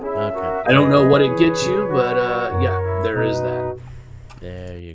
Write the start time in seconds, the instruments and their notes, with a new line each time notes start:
0.00 tuba C#4, trombone E4, horn G#4, flute E5
0.33 trombone F#4, horn A#4
0.63 tuba G#3, trombone G#4, horn B4, flute D#5
0.97 tuba F#3
1.26 tuba E3, flute C#5
1.60 tuba C#3
1.89 tuba F#3, trombone F#4
2.50 tuba F#2, horn A#4
2.83 trombone E4
3.14 tuba B2, trombone D#4, horn F#4, flute B4